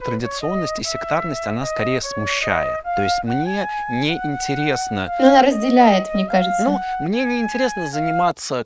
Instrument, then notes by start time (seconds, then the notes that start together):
flute
0.00 B4
0.22 C#5
0.40 D#5
0.83 E5
1.60 D#5
2.02 C#5
2.41 D#5
2.83 F5
3.25 F#5
3.45 G#5
4.07 F#5
5.05 F5
5.47 D#5
6.28 F5
6.67 F#5
7.12 G#5
7.92 F5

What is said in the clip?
традиционность и сектарность, она скорее смущает. То есть мне не интересно... Ну, она разделяет, мне кажется. Ну, мне не интересно заниматься